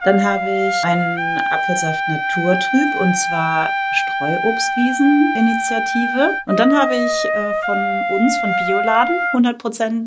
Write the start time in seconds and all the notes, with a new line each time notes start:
0.00 F5
1.17 G5
6.47 D#5
7.61 F5